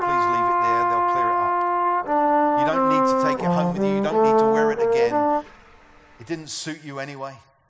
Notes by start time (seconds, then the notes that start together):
0.00 F4
2.05 D4
2.71 C4
3.40 F3
3.74 G3
4.10 A3
4.75 A#3
5.09 D4